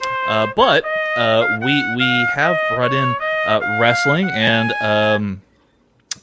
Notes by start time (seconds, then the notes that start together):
0.00 C5
0.58 C#5
0.82 D#5
1.39 F5
1.61 F#5
1.98 F5
2.40 D#5
2.80 C#5
3.19 D#5
3.60 F5
4.21 F#5
4.41 G#5